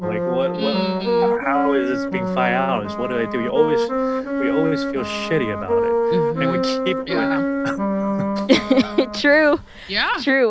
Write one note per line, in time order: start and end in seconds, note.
0.00 0.71 F3
0.72 1.04 F#3
1.04 1.39 A#3
1.40 2.10 C#4
2.10 2.81 F#3
2.82 3.53 G#3
3.53 3.88 A#3
3.88 4.23 C4
4.24 4.94 C#4
4.95 5.66 G#3
5.66 6.34 A#3
6.34 7.05 C4
7.07 7.76 C#4
7.76 8.47 G3
8.51 9.21 G#3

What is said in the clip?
Like what what Mm. how is this being five hours? What do I do? You always we always feel shitty about it. And we Mhm. keep doing Yeah. it. true. Yeah. True.